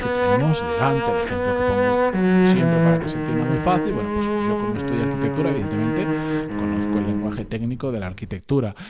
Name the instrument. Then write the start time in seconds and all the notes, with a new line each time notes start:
cello
0.00 B3
0.40 A#3
1.28 B3
2.13 F#3
2.57 E3
3.03 D#3
3.89 G#3
4.75 C#3
5.61 D#3
6.48 G#2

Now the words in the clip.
que tenemos delante. El ejemplo que pongo siempre para que se entienda muy fácil. Bueno, pues yo como estudio arquitectura, evidentemente, conozco el lenguaje técnico de la arquitectura.